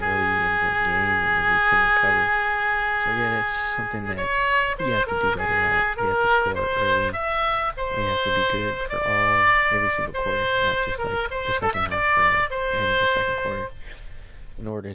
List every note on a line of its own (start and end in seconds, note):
0.00 4.16 G#4
4.16 4.76 C#5
4.78 5.06 C5
5.06 5.36 A#4
5.38 5.96 G#4
5.96 6.55 A#4
6.55 7.12 C5
7.12 7.72 E5
7.77 8.89 C5
8.89 10.08 D5
10.13 10.98 C5
10.98 11.28 A#4
11.30 11.60 C5
11.61 11.73 A4
11.73 11.88 E5
11.90 12.49 D5
12.50 13.69 C5